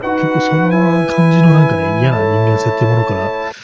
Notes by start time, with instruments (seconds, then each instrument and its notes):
0.00 tuba D#4, trombone F#4, horn B4, trumpet F#5
0.70 tuba E4, trombone E4, trumpet G#5
1.43 tuba E3
2.09 tuba A3, horn C#5, trumpet A5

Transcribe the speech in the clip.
結構その感じのなんかね、嫌な人間性っていうものから